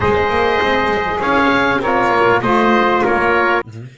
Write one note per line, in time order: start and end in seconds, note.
0.00 0.29 G#3
0.00 1.81 G#4
0.00 1.19 C5
0.00 1.20 D#5
0.29 0.59 A#3
0.61 0.87 C4
0.87 1.18 G#3
1.20 1.80 C#4
1.20 1.81 C#5
1.20 1.82 F5
1.80 2.11 C4
1.80 2.43 F4
1.80 2.41 A#4
1.80 2.41 C#5
2.11 2.41 A#3
2.41 3.02 A3
2.41 3.62 F4
2.41 3.04 C5
2.41 3.02 D#5
3.04 3.62 A#3
3.04 3.62 A#4
3.04 3.62 C#5